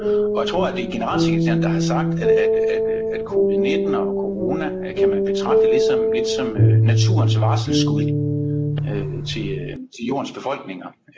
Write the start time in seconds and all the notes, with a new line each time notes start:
0.00 G#3
0.55 F#3
1.12 E3
2.20 A3
3.30 G3
4.39 F#3
4.96 G3
5.46 A3
6.57 A2
7.66 D3